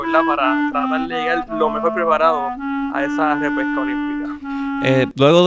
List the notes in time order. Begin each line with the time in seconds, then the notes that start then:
0.01 E4
0.39 D4
0.71 C4
1.08 B3
1.47 A3
2.21 B3
2.56 C#4
2.92 D4
4.39 C#4